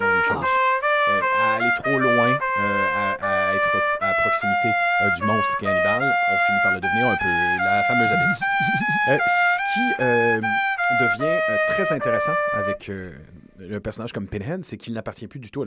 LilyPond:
\new Staff \with { instrumentName = "trumpet" } { \time 4/4 \tempo 4 = 150 ais'4 c''4 d''4 c''4 | f''8 dis''8 d''4 c''2 | d''2 e''4 f''4~ | f''4 cis''4 dis''4 f''4~ |
f''4 g''4 gis''4 f''4~ | f''4 g''4 gis''4 f''4 | g''4 gis''4 g''4 f''4 | dis''2 d''2 | }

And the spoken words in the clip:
la même chose. Euh, à aller trop loin, euh, à, à être à proximité euh, du monstre qui est Hannibal, on finit par le devenir un peu la fameuse abysse. Ce qui devient très intéressant avec le personnage comme Pinhead, c'est qu'il n'appartient plus du tout à